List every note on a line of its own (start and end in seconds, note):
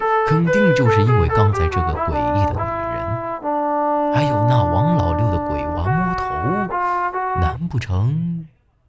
0.00 0.43 A4
0.46 0.85 B4
0.85 1.06 A4
1.07 1.28 G#4
1.28 1.50 A4
1.52 1.72 G4
1.72 1.93 F#4
1.96 2.11 E4
2.11 2.54 D4
2.58 3.42 E4
3.42 5.84 D4
5.84 6.69 F#4
6.71 7.13 F4
7.13 7.55 F#4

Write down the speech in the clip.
肯定就是因为刚才这个诡异的女人，还有那王老六的鬼娃摸头，难不成